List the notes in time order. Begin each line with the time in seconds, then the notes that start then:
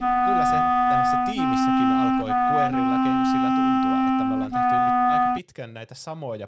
0.00 B3
1.35 C4
2.26 B3
2.70 C4
4.50 B3